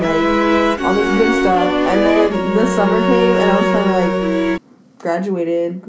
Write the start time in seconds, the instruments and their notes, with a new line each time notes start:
0.00 cello G#3, viola E4, violin B4 E5
0.77 cello A#3, viola C#4, violin F#4 F#5
1.53 cello B3, viola D4, violin D5
1.91 viola E4, violin G#4
2.30 cello F#3, viola F#4, violin A#4 C#5
4.21 viola E4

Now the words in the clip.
Like all this good stuff. And then the summer came, and I was kind of like, graduated.